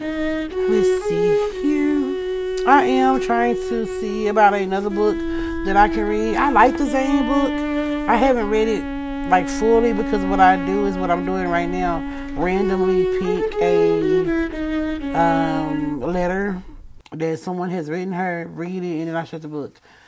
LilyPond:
\new Staff \with { instrumentName = "viola" } { \time 4/4 \tempo 4 = 120 dis'4 fis'4 gis'4 fis'4~ | fis'1~ | fis'4.~ fis'16 e'2~ e'16~ | e'4.~ e'16 d'2~ d'16~ |
d'8. cis'2.~ cis'16~ | cis'1~ | cis'4 fis'4. gis'16 a'16 gis'4 | fis'8 e'8 dis'4 cis'2 | }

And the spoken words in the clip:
Let's see here. I am trying to see about another book that I can read. I like the Zane book. I haven't read it like fully because what I do is what I'm doing right now. Randomly pick a um, letter that someone has written her, read it, and then I shut the book.